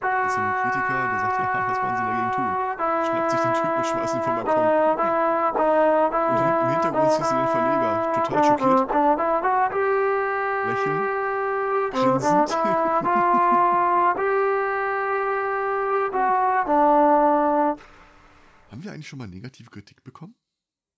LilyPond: \new Staff \with { instrumentName = "trombone" } { \time 4/4 \tempo 4 = 108 fis'1~ | fis'4 e'2. | dis'4 e'4 dis'4 e'4~ | e'8 dis'8 e'2 d'8 c'8 |
d'8 e'8 fis'8 g'2~ g'8~ | g'4. c'8 d'8 e'4 f'8~ | f'4. g'2~ g'8~ | g'4 fis'4 d'2 | }